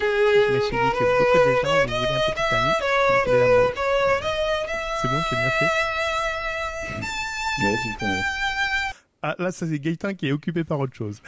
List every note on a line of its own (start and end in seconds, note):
0.00 0.70 G#4
0.71 0.94 A#4
0.94 1.63 B4
1.63 1.87 C#5
1.87 2.34 D#5
2.36 2.80 E5
2.80 3.25 C#5
3.25 3.72 B4
3.76 4.21 C#5
4.21 4.67 D#5
4.67 7.01 E5
7.01 7.95 A5
7.99 8.92 G5